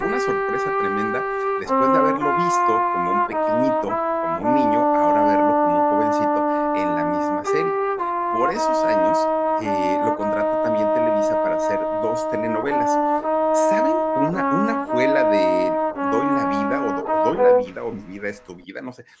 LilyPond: \new Staff \with { instrumentName = "trombone" } { \time 4/4 \tempo 4 = 109 g'2. c'4 | f'2 dis'4 e'4 | d'1~ | d'4. g'4 f'4 dis'8~ |
dis'4. d'4 dis'4.~ | dis'2. d'4 | dis'2 cis'4 dis'4~ | dis'4 cis'2 dis'8 b8 | }